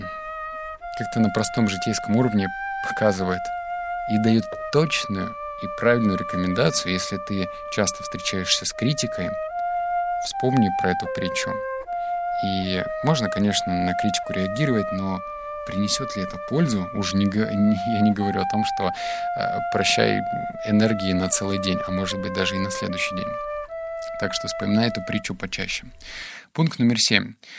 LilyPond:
\new Staff \with { instrumentName = "flute" } { \time 4/4 \tempo 4 = 76 dis''4 f''2 g''4 | f''4. dis''8 d''2~ | d''2. dis''4 | f''4 g''4 c''4 f''4 |
dis''4 f''4 dis''4 d''4~ | d''2 e''8 f''8 g''4 | f''2 e''4 d''4 | c''4 d''4 e''2 | }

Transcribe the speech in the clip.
как-то на простом житейском уровне показывает и дает точную и правильную рекомендацию, если ты часто встречаешься с критикой, вспомни про эту притчу. И можно, конечно, на критику реагировать, но принесет ли это пользу? Уже не, не, я не говорю о том, что э, прощай энергии на целый день, а может быть даже и на следующий день. Так что вспоминай эту притчу почаще. Пункт номер семь.